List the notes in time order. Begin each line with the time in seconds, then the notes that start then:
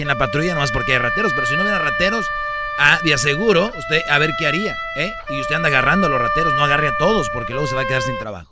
0.04 D5
3.72 E5
5.26 D5
7.50 C5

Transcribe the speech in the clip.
en la patrulla nomás porque hay rateros. Pero si no hubiera rateros, Ah, de aseguro, usted a ver qué haría, ¿eh? Y usted anda agarrando a los rateros, no agarre a todos porque luego se va a quedar sin trabajo.